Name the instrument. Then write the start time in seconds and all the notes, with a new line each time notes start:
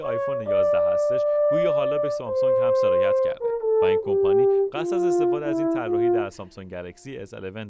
horn
0.00 C#5
0.45 D5
2.25 C5
3.40 A#4
3.60 A4
4.04 G4
4.75 F4
5.41 E4
5.84 F4